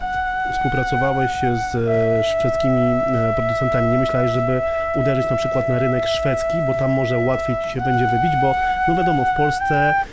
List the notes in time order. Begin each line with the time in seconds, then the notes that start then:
0.00 F#5
1.86 E5
7.77 F#5
9.59 G5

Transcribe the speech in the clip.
współpracowałeś z e, szwedzkimi e, producentami, nie myślałeś, żeby uderzyć na przykład na rynek szwedzki, bo tam może łatwiej ci się będzie wybić, bo no wiadomo, w Polsce